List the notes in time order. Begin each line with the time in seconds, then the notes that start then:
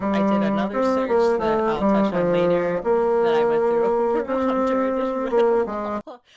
0.00 G3
0.73 C4
1.08 A#3
1.39 A3
1.79 G3
2.11 F3
2.83 A#3
4.26 C4
5.29 A#3
5.65 G#3